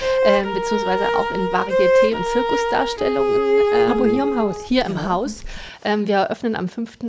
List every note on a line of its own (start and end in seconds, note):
0.00 0.43 C5
0.43 1.68 A#4
1.68 2.11 C5
2.12 2.97 A#4
2.97 4.67 G#4